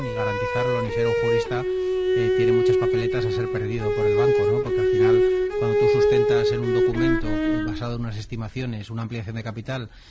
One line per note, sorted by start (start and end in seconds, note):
0.00 0.87 B4
0.88 1.46 A#4
1.46 3.77 F#4
3.78 4.65 G#4
4.66 5.50 F#4
5.50 6.62 G#4
6.62 6.91 F#4
6.95 7.23 E4
7.23 7.80 D#4